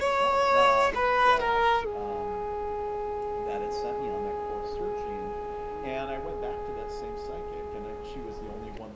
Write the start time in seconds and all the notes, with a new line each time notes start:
0.00 C#5
0.94 B4
1.39 A#4
1.84 G#4